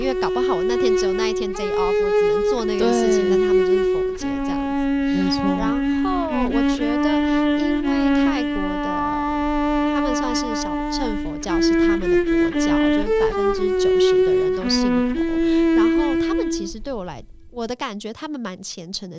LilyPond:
\new Staff \with { instrumentName = "viola" } { \time 4/4 \tempo 4 = 115 fis'2. gis'4~ | gis'4 fis'2. | cis'1 | b8 cis'8 d'2 cis'4 |
d'1~ | d'2 e'4 f'8 e'8 | d'4 a'8 g'8 fis'2 | b4 e'2. | }